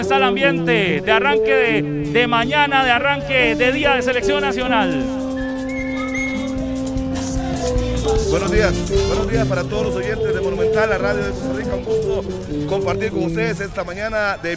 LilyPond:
\new Staff \with { instrumentName = "tuba" } { \time 4/4 \tempo 4 = 142 g4 e4 fis8 g8 a4 | d2. cis'4 | d'8 c'8 b4 g4 c'4~ | c'1~ |
c'2 b4 a8 g8 | f4 g4 c4 b4 | a8 g8 a4 b4 c'8 b8 | a8 g8 fis8 d8 g4 e4 | }